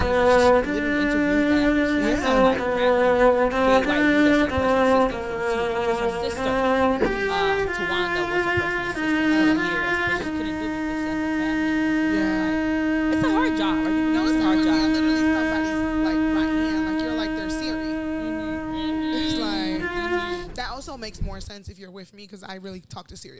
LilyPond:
\new Staff \with { instrumentName = "cello" } { \time 4/4 \tempo 4 = 94 b4 d'2~ d'8 c'8 | b4. c'8 d'4 c'4 | ais2 c'4 g'4 | f'2 dis'4 f'4 |
dis'1~ | dis'1~ | dis'1~ | dis'2. f'4 | }